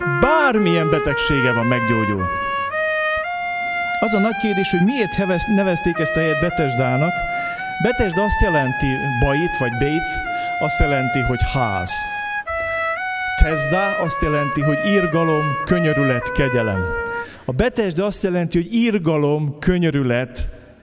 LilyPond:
\new Staff \with { instrumentName = "trumpet" } { \time 4/4 \tempo 4 = 111 f'4 gis'4 ais'4 c''4 | cis''4 dis''4 f''2 | g''4 gis''2 dis''4 | f''2 fis''4 a''4 |
gis''2 fis''4 f''4~ | f''4 fis''4 gis''4 e''4 | fis''4 dis''4 cis''4 dis''4 | cis''4 dis''4 b'4 ais'4 | }